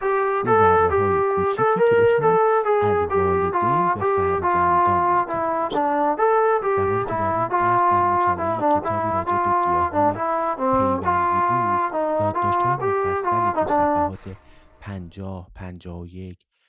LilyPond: \new Staff \with { instrumentName = "trombone" } { \time 4/4 \tempo 4 = 136 g'4 a'4 g'4. a'8 | ais'4 a'4 gis'4 g'4 | f'4 g'4 f'2 | e'4 d'4 a'4 g'4 |
e'4 f'2 e'8 d'8 | e'4 f'4. d'8 e'4 | c'4 f'2 dis'4 | f'4 g'4 f'8. dis'16 d'4 | }